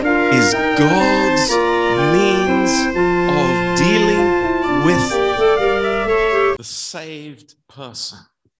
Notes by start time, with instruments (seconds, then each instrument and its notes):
0.00 tuba D4, clarinet F4, viola A#4, trumpet F5
0.51 clarinet D#4, tuba D#4, trumpet G5
0.73 tuba D4
0.98 tuba C4, viola C5, trumpet A5
1.48 tuba A#3, clarinet F4, viola D5, trumpet A#5
1.97 trumpet G5
2.45 tuba C4, clarinet E4, viola C5
2.94 tuba F3, clarinet F4, trumpet A5
4.17 tuba F4
4.41 tuba E4
4.62 tuba D4, viola D5
4.87 tuba C4
5.09 tuba A#3, clarinet G4, trumpet G5
5.37 tuba A3, clarinet A4
5.56 tuba G3, clarinet A#4, trumpet F5
5.82 trumpet E5
6.04 tuba A3, clarinet A4, viola C#5
6.31 clarinet G4